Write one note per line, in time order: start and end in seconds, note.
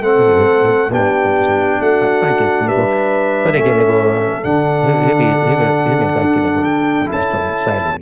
0.00 0.88 A3
0.00 0.90 C4
0.00 0.90 A4
0.00 0.91 F#5
0.90 1.78 B3
0.90 3.57 D4
0.90 1.78 G4
0.90 1.81 G5
1.79 2.66 A3
1.79 2.67 F#4
1.79 2.67 F#5
2.66 3.54 G3
2.66 3.55 B4
2.66 4.44 E5
3.55 4.44 A3
3.55 4.43 C#4
3.55 7.97 A4
4.43 6.20 D3
4.43 7.05 D4
4.43 6.64 F#5
6.20 7.08 D4
6.64 7.08 G5
7.05 7.97 C#4
7.05 7.94 E4
7.12 7.97 A5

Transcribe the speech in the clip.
tosi hyvä, hyvän kuntoisen näköinen. Ka- kaikki, että niin kuin, jotenkin niin kuin, hy, hyvin, hyvin, hyvin kaikki niin kuin, mun mielestä on säilynyt